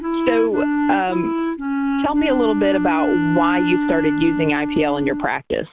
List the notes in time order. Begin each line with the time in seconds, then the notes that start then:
0.00 E4
0.49 D4
1.08 E4
1.56 C#4
2.12 D4